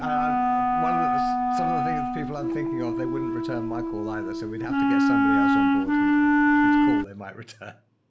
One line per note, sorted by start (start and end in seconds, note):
0.00 2.34 B3
2.34 4.68 E4
4.68 5.86 C#4
5.86 7.03 D4